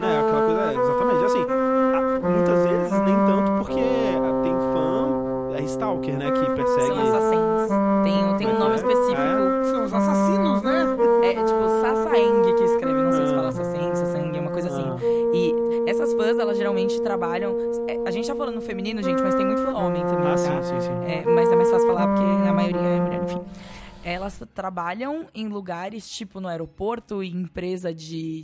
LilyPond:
\new Staff \with { instrumentName = "bassoon" } { \time 4/4 \tempo 4 = 82 a4 b4 c'4 f4 | g4 c2.~ | c8 c'8 b8 a4 g4 a8 | b8 c'4 g4 c'8 ais8 a8~ |
a8 ais4 c'4 f4.~ | f8 ais2.~ ais8~ | ais2 c'4 f4~ | f4 ais4 g4 f4 | }